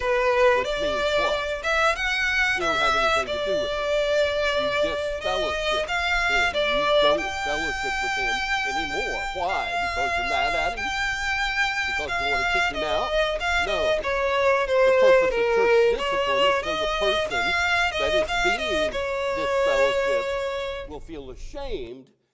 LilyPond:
\new Staff \with { instrumentName = "violin" } { \time 4/4 \tempo 4 = 92 b'4 d''4. e''8 fis''4 | e''4 d''2. | dis''4 f''4 d''4 g''4~ | g''2~ g''8 f''4.~ |
f''8 g''2 f''4 dis''8~ | dis''8 f''8 dis''8 cis''4 c''4 ais'8~ | ais'8 cis''4 dis''4 f''4 dis''8 | f''8 dis''8 cis''2. | }